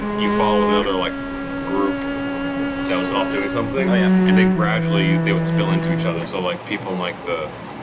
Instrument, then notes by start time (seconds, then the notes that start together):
cello
0.00 G#3
0.84 C#4
3.77 F#3
4.54 E3